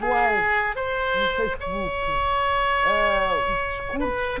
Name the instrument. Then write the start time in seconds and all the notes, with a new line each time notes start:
oboe
0.00 G#4
0.75 C5
1.60 C#5
3.99 B4